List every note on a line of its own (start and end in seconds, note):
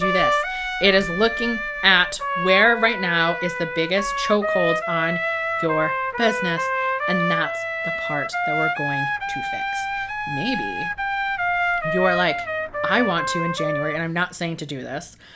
0.00 0.43 D5
0.43 0.85 F#5
0.85 2.16 D5
2.19 2.63 C#5
2.63 3.94 B4
3.95 4.38 C#5
4.41 4.81 D#5
4.81 5.68 E5
5.68 6.12 C5
6.13 6.57 B4
6.57 6.99 C5
6.99 7.43 D5
7.43 8.30 E5
8.32 8.75 F5
8.75 9.19 G#5
9.20 10.07 G5
10.08 10.95 G#5
10.97 11.38 G5
11.38 11.81 F5
11.81 12.25 D#5
12.27 12.46 F5
12.46 12.67 D#5
12.73 13.16 D5
13.17 13.57 C5
13.57 14.01 D5